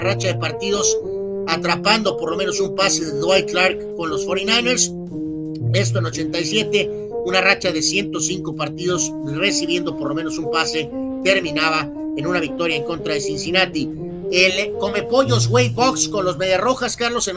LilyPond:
\new Staff \with { instrumentName = "tuba" } { \time 4/4 \tempo 4 = 118 ais,4 ais8 a8 g4 f4 | ais8 gis8 g8 dis8 gis2 | g4 f4 dis4 ais,4 | dis4 gis4 ais4 dis4~ |
dis4. dis'4 d'4 dis'8~ | dis'8 ais4 c'4 d'4 dis'8 | d'8 c'8 ais8 gis8 g8 f8 dis8 f8 | g8 gis8 ais4 ais,4 dis4 | }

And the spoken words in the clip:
racha de partidos atrapando por lo menos un pase de Dwight Clark con los 49ers. Esto en 87, una racha de 105 partidos recibiendo por lo menos un pase, terminaba en una victoria en contra de Cincinnati. El Comepollos Wade Box con los Rojas, Carlos, en